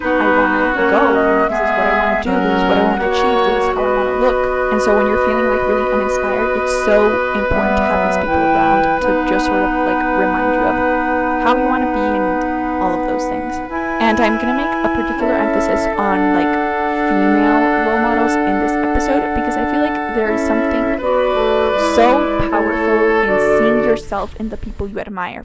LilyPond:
<<
  \new Staff \with { instrumentName = "flute" } { \time 4/4 \tempo 4 = 80 b'4 cis''8 dis''8 e''4 fis''4~ | fis''4 dis''2.~ | dis''2 e''4 g''4 | fis''1~ |
fis''2~ fis''16 gis''4.~ gis''16~ | gis''16 e''4 fis''2~ fis''8.~ | fis''2. e''4 | d''2 cis''4 d''4 | }
  \new Staff \with { instrumentName = "oboe" } { \time 4/4 fis'2 gis'4 ais'4 | cis''4 b'2.~ | b'1~ | b'1~ |
b'1~ | b'16 a'2.~ a'8.~ | a'1 | b'2 a'2 | }
  \new Staff \with { instrumentName = "clarinet" } { \time 4/4 dis'4 cis'4 b4 cis'4 | fis'1~ | fis'2 b4 e'4 | dis'1~ |
dis'2~ dis'16 e'4.~ e'16~ | e'4~ e'16 d'2~ d'8.~ | d'2. e'4 | fis'4 e'2 fis'4 | }
  \new Staff \with { instrumentName = "bassoon" } { \time 4/4 b4 ais4 gis4 fis4 | ais4 b2.~ | b2 g8 fis8 e4 | b1~ |
b2~ b16 e'4.~ e'16~ | e'16 cis'4 d'2~ d'8.~ | d'2. cis'4 | b8 a8 gis4 a4 d4 | }
>>